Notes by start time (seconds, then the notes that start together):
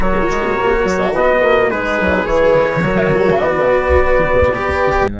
0.00 F#3 F#4 A#4 C#5
0.30 G#3
0.57 A#3
0.84 F#3
1.12 B3 B4 D#5
1.43 A#3
1.69 G#3 D#4 G#4 B4
2.00 F#3
2.25 E3 B4 C#5
2.81 F#3 F#4 A#4
3.40 B3 B4 D5
4.54 G4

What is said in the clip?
ручкой другой писал, и потом оно не стиралось. и Ну ладно. Типа, Что-то про списывание